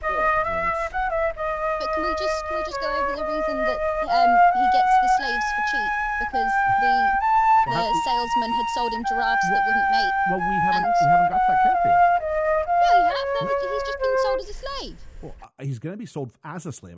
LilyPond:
\new Staff \with { instrumentName = "flute" } { \time 4/4 \tempo 4 = 133 dis''4 e''4 fis''8 e''8 dis''4~ | dis''2 cis''4 dis''4~ | dis''4 f''4 fis''4. gis''8~ | gis''2 g''2 |
a''4 ais''2. | g''2. gis''4 | f''4 fis''4 f''4 dis''4 | f''4 cis''2 c''4 | }